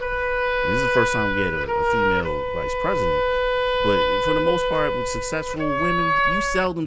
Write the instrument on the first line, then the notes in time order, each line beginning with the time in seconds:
oboe
0.00 B4
1.67 A#4
2.23 B4
5.59 C#5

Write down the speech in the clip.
And this is the first time we had a, a female vice president, but for the most part, with successful women, you seldom